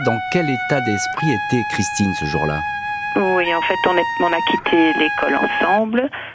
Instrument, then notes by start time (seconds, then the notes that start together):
trumpet
0.00 F#5
1.16 G#5
3.44 A#5
4.64 G#5